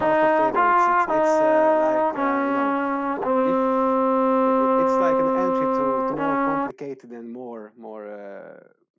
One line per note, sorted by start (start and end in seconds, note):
0.00 0.53 D#4
0.55 1.08 F4
1.08 2.14 D#4
2.14 3.21 C#4
3.22 6.16 C4
6.16 6.70 C#4